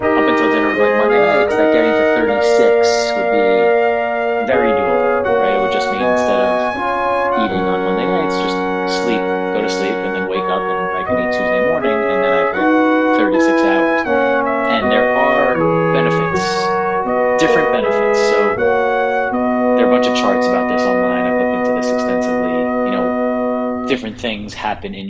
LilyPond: <<
  \new Staff \with { instrumentName = "trumpet" } { \time 4/4 \tempo 4 = 80 dis''4. f''8 fis''4 f''4~ | f''2. fis''4 | gis''4.~ gis''16 fis''2~ fis''16~ | fis''4.~ fis''16 cis''4 dis''4 e''16~ |
e''8. fis''4 gis''4 fis''8 e''8 dis''16~ | dis''8. cis''2 dis''4 e''16~ | e''8. fis''4 dis''2~ dis''16~ | dis''1 | }
  \new Staff \with { instrumentName = "horn" } { \time 4/4 ais'4 c''8 d''8 dis''4 d''4~ | d''2 cis''2 | dis''4 cis''4 ais'2~ | ais'2~ ais'8. b'4 cis''16~ |
cis''8. b'2 cis''4 b'16~ | b'4.~ b'16 ais'4 b'4~ b'16~ | b'8. cis''4 b'2~ b'16~ | b'1 | }
  \new Staff \with { instrumentName = "trombone" } { \time 4/4 g'4 gis'4 ais'2~ | ais'2 gis'4 fis'4~ | fis'4 f'4 cis'2~ | cis'4.~ cis'16 fis'2 gis'16~ |
gis'8. fis'4 e'4 cis'4 fis'16~ | fis'8. gis'4 fis'2 gis'16~ | gis'8. fis'2.~ fis'16~ | fis'1 | }
  \new Staff \with { instrumentName = "tuba" } { \time 4/4 dis'4 gis4 dis'4 ais4~ | ais2 cis'8 b8 ais4 | b4 cis'4 fis2~ | fis2~ fis8. b4 cis'16~ |
cis'8. dis'4 e'4 ais4 b16~ | b8. e4 fis4 b8 ais8 gis16~ | gis8. ais4 b2~ b16~ | b1 | }
>>